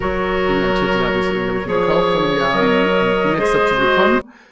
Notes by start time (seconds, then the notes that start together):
0.00 F#3 F#4 A#4 C#5
1.65 F3 G#4 C#5
2.51 F#3 A#4 D#5
3.37 G#3 G#4 C5
3.77 F#4